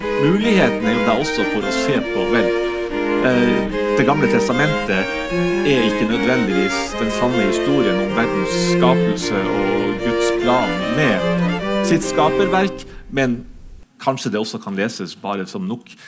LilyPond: <<
  \new Staff \with { instrumentName = "violin" } { \time 4/4 \tempo 4 = 150 b'4 dis''4 f''4 g''4 | f''8. dis''16 d''2~ d''16 ais'8.~ | ais'16 dis''4 c''4 ais'4 f''8.~ | f''16 g''4 gis''2 fis''8.~ |
fis''16 f''4 dis''4 f''8 dis''8 d''8.~ | d''16 c''2~ c''8. ais'4~ | ais'4 d''4 f''4 dis''4 | d''8 dis''16 f''16 d''4 c''2 | }
  \new Staff \with { instrumentName = "violin" } { \time 4/4 gis'4 ais'4 b'4 ais'4 | c''4 ais'2~ ais'16 f'8.~ | f'16 ais'4 gis'4 ais'4 c''8.~ | c''16 cis''2 c''4 ais'8.~ |
ais'16 gis'8 ais'8 c''2~ c''8 ais'16~ | ais'2 a'4 f'4~ | f'4 ais'4 c''8 d''4 c''8~ | c''8 b'16 a'16 b'4 g'2 | }
  \new Staff \with { instrumentName = "viola" } { \time 4/4 dis'2.~ dis'8 d'8 | c'4 f'2~ f'16 d'8.~ | d'16 dis'2.~ dis'8.~ | dis'16 cis'8 dis'8 f'4 dis'4 cis'8 dis'16~ |
dis'16 f'8 g'8 gis'8 fis'8 f'4.~ f'16~ | f'16 g'4 f'4~ f'16 dis'8 d'4~ | d'4 f'4. d'8 dis'8 g'8 | gis'8 d'8 g'8 f'8 dis'2 | }
  \new Staff \with { instrumentName = "cello" } { \time 4/4 gis4 g4 gis4 dis'4 | a4 ais2~ ais16 gis8.~ | gis16 g4 gis4 g4 gis8.~ | gis16 ais4 f8 g8 gis4 ais8 c'16~ |
c'16 cis'4 gis4 a4 ais8.~ | ais16 dis4 f4.~ f16 ais,4~ | ais,4 ais4 a8 b8 c'4 | f4 g4 c2 | }
>>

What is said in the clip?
Muligheten er jo da også for å se på vel, eh, Det gamle testamentet er ikke nødvendigvis den sanne historien om verdens skapelse og Guds plan med sitt skaperverk, men kanskje det også kan leses bare som nok